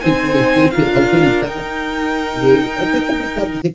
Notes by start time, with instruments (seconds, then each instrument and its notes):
0.00 cello C4, viola D#4, violin C5 G#5
0.70 cello D4, viola F4, violin A#4 F5
1.46 viola D#4, cello D#4, violin G5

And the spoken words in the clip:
sem conhecer, autoridades. É até complicado dizer